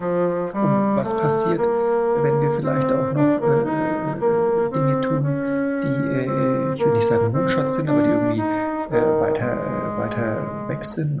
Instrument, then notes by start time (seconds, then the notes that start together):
bassoon
0.00 F3
0.53 G3
1.03 A3
1.57 A#3
2.63 C4
3.15 D4
3.40 A#3
3.64 D#4
4.20 A#3
4.70 C4
5.22 C#4
6.25 C4
6.78 A#3
7.32 C4
7.85 D4
8.36 D#4
8.90 D#3
9.40 G#3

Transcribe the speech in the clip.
Und was passiert, wenn wir vielleicht auch noch äh, Dinge tun, die, äh, ich will nicht sagen Moonshots sind, aber die irgendwie äh, weiter, äh, weiter weg sind.